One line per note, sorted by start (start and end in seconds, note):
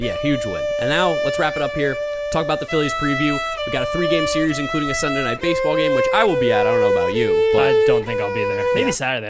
0.01 2.67 D5
2.67 3.57 E5
3.57 4.47 D5
4.48 5.37 E5
5.41 6.28 C5
6.28 7.13 B4
7.13 8.03 A4
8.06 8.95 B4